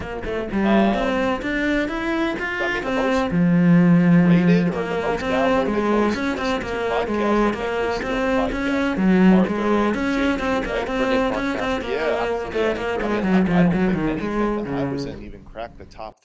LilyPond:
\new Staff \with { instrumentName = "cello" } { \time 4/4 \tempo 4 = 127 ais8 a8 g4 c'4 d'4 | e'4 f'4 c'4 f4~ | f2 ais4 c'4 | gis4 cis'8 c'8 ais4 gis4 |
ais4 c'4 cis'4 fis4 | gis4 cis'4 c'8 ais8 c'4 | cis'8 c'8 ais4. a8 ais8 gis8 | fis8 f8 fis8 dis8 gis4 cis4 | }